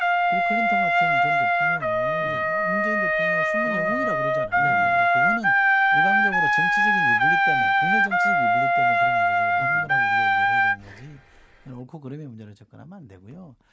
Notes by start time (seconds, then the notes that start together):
0.00 F5
1.80 D#5
4.51 F5
5.42 G5
6.31 G#5
7.19 G5
8.10 F5
9.88 G5